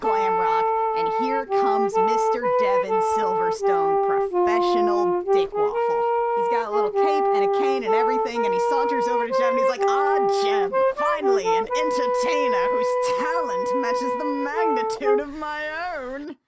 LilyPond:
\new Staff \with { instrumentName = "saxophone" } { \time 4/4 \tempo 4 = 126 a'2. g'4 | a'4 b'4 a'4. g'8~ | g'4 f'2 g'8 gis'8 | ais'2 gis'8 g'4.~ |
g'8 a'4 ais'2 c''8~ | c''8 g'2 c''8 d''8 g'8 | a'8 b'2.~ b'8~ | b'2~ b'8 a'4 gis'8 | }